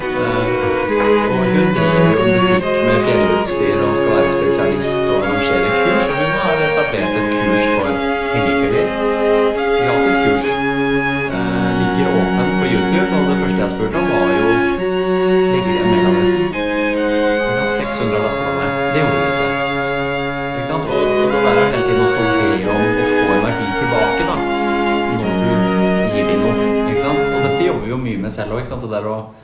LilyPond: <<
  \new Staff \with { instrumentName = "violin" } { \time 4/4 \tempo 4 = 69 b'2 cis''4 dis''4 | cis''4. dis''8 f''4 g''4 | gis''4 f''4 dis''4 f''4 | gis''4 fis''2. |
gis''4 ais''2 gis''8 fis''8~ | fis''8 f''2.~ f''8 | dis''8 f''8 fis''4 gis''4 fis''4 | f''4 dis''2 f''4 | }
  \new Staff \with { instrumentName = "violin" } { \time 4/4 fis'4 gis'8 b'4 cis''8 c''8 ais'8 | gis'2 cis''2 | c''4 gis'2.~ | gis'4 ais'2. |
cis''2. c''4~ | c''8 cis''2.~ cis''8 | b'4 cis''4 gis'4 ais'4 | f'4 ais'4 gis'2 | }
  \new Staff \with { instrumentName = "viola" } { \time 4/4 dis'2 gis'8 fis'16 f'16 fis'4 | f'4. fis'8 gis'4 ais'4 | dis'4 cis'4 gis4 cis'4~ | cis'1 |
f'4 fis'4 f'4 dis'4 | gis'1 | fis'8 gis'8 fis'8 e'8 dis'4 cis'4~ | cis'2 c'4 gis4 | }
  \new Staff \with { instrumentName = "cello" } { \time 4/4 b8 ais8 gis8 fis8 e8 fis8 gis4 | cis2 cis'8 c'8 ais4 | gis4 cis'4 c'4 cis'4 | cis4 fis2. |
cis'4 fis2 gis4~ | gis4 cis2. | gis4 ais4 b4 ais4 | gis4 fis4 gis4 cis4 | }
>>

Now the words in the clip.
Eh, og hun driver jo en butikk med fjellutstyr og skal være spesialist og arrangere kurs. Og hun har etablert et kurs for hengekøyer. Gratis kurs. Ligger åpent på YouTube, og det første jeg spurte om, var jo Legger de igjen mailadressen? Ikke sant? 600 har lasta deg ned. Det gjorde de ikke. Ikke? Og, og det der å hele tiden også be om å få en verdi tilbake, da når du gir dem noe. ikke sant? Og dette jobber vi jo mye med selv òg. Det der å